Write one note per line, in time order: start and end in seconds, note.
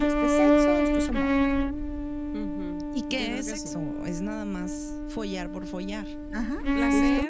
0.00 1.12 D4
1.14 1.70 C#4
1.70 6.64 D4
6.64 7.21 C#4